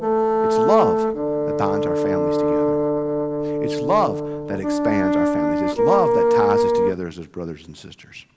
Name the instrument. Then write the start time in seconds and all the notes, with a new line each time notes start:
bassoon
0.00 A3
1.13 D3
4.60 D4
5.75 A#3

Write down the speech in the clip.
It's love that binds our families together. It's love that expands our families. It's love that ties us together as brothers and sisters.